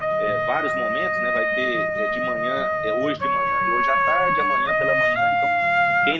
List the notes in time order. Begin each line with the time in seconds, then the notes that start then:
0.00 D#5
3.19 C#5
4.66 D#5
5.15 F5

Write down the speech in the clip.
é, vários momentos, né? vai ter é, de manhã, é, hoje de manhã e hoje à tarde, amanhã pela manhã, então quem